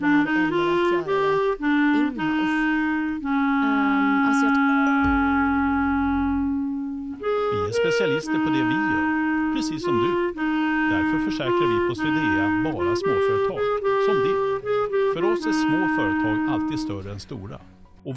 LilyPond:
\new Staff \with { instrumentName = "clarinet" } { \time 4/4 \tempo 4 = 113 d'8 dis'8 f'4 g'4 d'4 | dis'2 cis'2~ | cis'1~ | cis'4. gis'4 ais'4 dis'8~ |
dis'2~ dis'8 f'4 dis'8~ | dis'4. f'4 dis'4. | f'8 g'4 gis'8 g'4. gis'8 | g'8 f'8 dis'2. | }